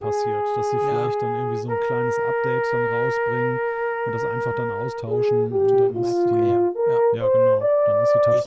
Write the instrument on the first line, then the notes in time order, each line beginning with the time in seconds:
horn
0.01 G#4
1.67 A#4
5.07 G#4
5.50 G4
5.94 F4
6.75 A#4
7.19 C5
7.61 D5